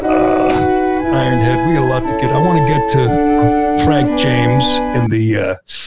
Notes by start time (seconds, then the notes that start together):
0.00 D#4 F#4 B4 F#5
0.99 E4 G#5
2.03 C#4 A4 A5
3.04 D4 F#5
4.07 B3 B4 G#5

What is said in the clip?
Uh, Ironhead, we got a lot to get. I want to get to Frank James and the uh,